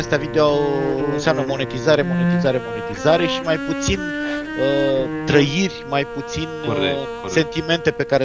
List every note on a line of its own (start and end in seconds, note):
0.00 0.48 A#2
0.50 0.98 D#3
0.98 1.23 D3
1.23 1.47 C3
1.50 2.00 A#2
2.00 2.45 F3
2.45 2.95 A#3
2.97 3.45 C4
3.45 3.94 C#4
3.95 4.45 D4
4.45 4.95 D#4
4.98 5.45 D#3
5.45 8.18 A#3